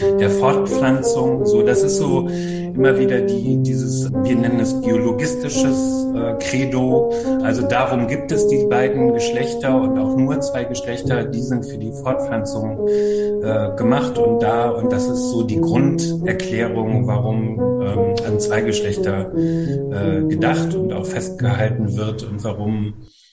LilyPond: \new Staff \with { instrumentName = "tuba" } { \time 4/4 \tempo 4 = 87 g4 c'8 ais8 gis8 g8 f4 | g4 c4 c'4 b4 | c'4 cis'4 ais8 c'8 cis'4 | gis4 ais4 c'4 cis'4 |
cis4. cis'4 gis4 cis'8 | b8 ais4 b4 e4 fis8~ | fis8 b,4 b8 ais8 gis4 fis8 | e8 cis8 dis8 e8 fis4 b,4 | }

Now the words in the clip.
der Fortpflanzung. So, das ist so immer wieder die, dieses, wir nennen es biologistisches äh, Credo. Also darum gibt es die beiden Geschlechter und auch nur zwei Geschlechter, die sind für die Fortpflanzung äh, gemacht und da, und das ist so die Grunderklärung, warum ähm, an zwei Geschlechter äh, gedacht und auch festgehalten wird und warum